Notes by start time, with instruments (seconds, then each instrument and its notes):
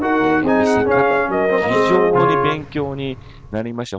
0.00 tuba D#4, trombone F#4, horn A#4, trumpet F#5
0.42 tuba C4, trombone D#4, horn G#4, trumpet G#5
0.66 trumpet F#5
0.84 trombone C#4, tuba C#4, trumpet F5
1.28 tuba F#3, horn A#4, trumpet D#5
1.49 trombone C4
1.60 trombone A#3
1.68 tuba G#3, trombone C4, horn G#4
2.14 tuba C#3, trombone F4, trumpet C#5